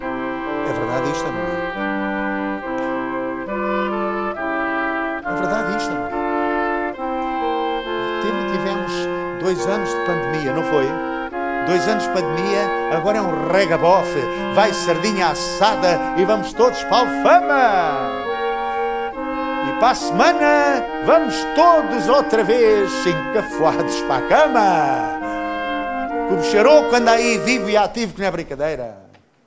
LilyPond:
<<
  \new Staff \with { instrumentName = "flute" } { \time 4/4 \tempo 4 = 69 c''2 b'4 c''4 | d''4 e''4 f''2 | g''4 gis''2 g''4~ | g''4 f''4 g''4. gis''8~ |
gis''2 g''4 f''4~ | f''4 g''4 gis''4 f''4 | g''2 gis''2 | g''4 f''2 dis''4 | }
  \new Staff \with { instrumentName = "oboe" } { \time 4/4 g'1 | b'8 a'8 g'4 f'4 a'4 | c''2. cis''4 | c''8 ais'8 gis'4 cis''4 c''4~ |
c''2. gis'4 | cis''2 c''4 ais'4~ | ais'2 c''4 ais'4~ | ais'4 c''4 ais'2 | }
  \new Staff \with { instrumentName = "clarinet" } { \time 4/4 e'2 d'4 e'4 | f'4 e'4 d'4 f'4 | e'4 f'2. | e'4 f'2 e'4 |
f'2 dis'4 cis'4 | gis'4 ais'4 dis'4 f'4 | dis'2. f'4 | dis'4. d'16 c'16 d'4 g'4 | }
  \new Staff \with { instrumentName = "bassoon" } { \time 4/4 c8 d8 e8 f8 g4 c4 | g4 cis4 d4 d'4 | c'8 ais8 a8 g8 f4 ais4 | c'4 cis'8 c'8 ais4 c'4 |
f8 g8 f4 c'4 cis'4~ | cis'8 c'8 ais4 c'4 d'4 | dis'4 d'4 c'4 d'4 | dis'4 gis4 ais4 dis4 | }
>>